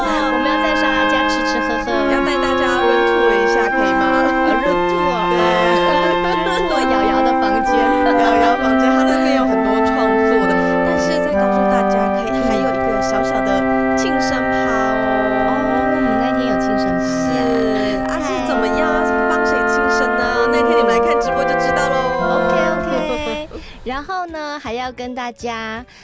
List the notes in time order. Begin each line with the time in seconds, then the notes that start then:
0.00 G#3 D#4 C5 G#5
1.84 C#4 F4 C#5
2.32 C4
2.76 A#3 G5
3.69 C4 E4 C5
4.61 F3 F4 A5
6.69 C4 E4 G5
7.64 B3 D4 G4
8.11 F5
8.56 C4 E5
9.47 A3 A4
10.40 F3 D5
11.30 G3 B3 G4
12.23 C3 C4 E5
14.11 D#5
18.50 A3 F4
20.31 A#3 D5
21.23 E3 G4 C5
22.17 F3 A3 F4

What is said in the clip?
我们要在莎拉家吃吃喝喝，要带大家 run tour 一下，可以吗？run tour，对，run tour 瑶瑶的房间， 瑶瑶房间，他那边有很多创作的，但是再告诉大家，可以还有一个小小的庆生趴哦。哦，我们那一天有庆生趴呀？是啊，是怎么样啊？帮谁庆生呢？那天你们来看直播就知道喽。OK OK，然后呢，还要跟大家